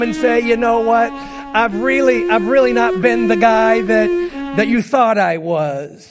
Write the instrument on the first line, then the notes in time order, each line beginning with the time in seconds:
viola
0.00 D#4
0.38 C#4
1.72 F4
2.57 F#4
3.02 F4
3.45 F#4
3.86 F4
4.31 C#4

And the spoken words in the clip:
and say, you know what? I've really, I've really not been the guy that, that you thought I was.